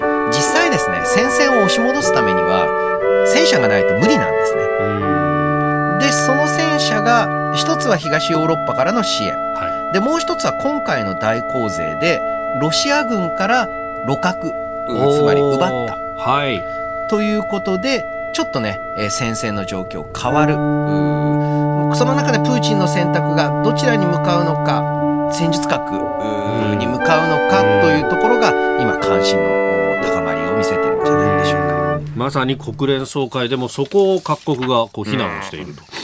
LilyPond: <<
  \new Staff \with { instrumentName = "trumpet" } { \time 4/4 \tempo 4 = 60 d''2. e''4~ | e''4 d''2. | e''1~ | e''1~ |
e''1~ | e''16 fis''2.~ fis''8.~ | fis''2. g''4 | fis''4 e''2 d''4 | }
  \new Staff \with { instrumentName = "horn" } { \time 4/4 a'4 b'8 cis''8 d''2 | cis''4 a'2.~ | a'1~ | a'1~ |
a'1~ | a'1~ | a'2. b'4 | fis'4 b'4 a'2 | }
  \new Staff \with { instrumentName = "trombone" } { \time 4/4 fis'4. g'8 a'4 b'4 | a'8 g'8 fis'2. | cis'1~ | cis'1~ |
cis'1~ | cis'16 d'2.~ d'8.~ | d'1~ | d'2 cis'4 fis'4 | }
  \new Staff \with { instrumentName = "tuba" } { \time 4/4 d'8 cis'8 b4 fis4 g4 | a4 d2. | a1~ | a1~ |
a1~ | a16 d2.~ d8.~ | d4 d'4 cis'4 b4 | a4 g4 a4 d4 | }
>>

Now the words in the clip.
実際ですね、戦線を押し戻すためには、戦車がないと無理なんですね。で、その戦車が、一つは東ヨーロッパからの支援。はい、で、もう一つは今回の大洪勢で、ロシア軍から露獲、つまり奪った。はい。ということで、ちょっとね、えー、戦線の状況変わる。その中でプーチンの選択がどちらに向かうのか、戦術核に向かうのかというところが、今、関心の高まりを見せてるんじゃないでしょうか。まさに国連総会でもそこを各国がこう非難をしていると。